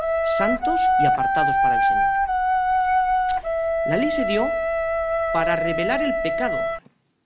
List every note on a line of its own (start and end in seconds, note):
0.00 0.57 E5
0.60 1.16 F#5
1.17 2.26 G5
2.26 3.39 F#5
3.43 6.79 E5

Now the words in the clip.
santos y apartados para el Señor. La ley se dio para revelar el pecado.